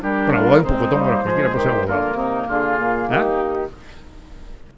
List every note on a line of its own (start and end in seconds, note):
0.00 0.61 G3
0.00 0.61 D4
0.00 0.33 G4
0.00 0.64 A#4
0.33 0.62 F4
0.61 0.92 G#3
0.61 0.93 C4
0.61 1.23 D#4
0.61 1.86 C5
0.92 1.23 G3
0.92 1.26 A#3
1.23 1.54 F3
1.23 1.87 G#3
1.23 1.55 G#4
1.55 1.85 D#3
1.55 1.86 G4
1.86 2.13 D3
1.86 3.71 A#3
1.86 2.17 F4
1.86 2.47 A#4
2.13 2.44 C3
2.13 2.47 D#4
2.47 2.78 D3
2.47 3.08 F4
2.47 3.10 G#4
2.78 3.08 A#2
3.08 3.69 D#3
3.08 3.70 D#4
3.08 3.71 G4